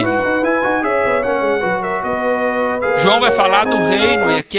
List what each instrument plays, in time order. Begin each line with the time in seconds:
0.00 tuba E4, trombone F#4, horn B4, trumpet F#5
0.24 tuba D#4
0.42 tuba E4, trombone E4, trumpet G#5
0.62 tuba D#4, trombone F#4
0.82 tuba C#4, trombone G#4, horn C#5, trumpet E5
1.04 tuba B3
1.23 tuba A#3, trombone C#4, trumpet F#5
1.40 tuba G#3
1.60 tuba F#3, trombone F#4, horn B4
1.81 horn A#4, trumpet E5
2.03 tuba B3, horn B4, trumpet D#5
2.81 tuba A#3, trombone G#4, trumpet F5
3.02 tuba G#3
3.22 tuba A#3, trombone F#4, horn C#5, trumpet F#5
3.43 trumpet A#5
3.60 tuba C4, trombone D#4, horn G#4, trumpet G#5
3.98 trombone C#4, tuba C#4, trumpet F5
4.23 tuba C4, trombone D#4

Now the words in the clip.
irmão? João vai falar do reino, e aqui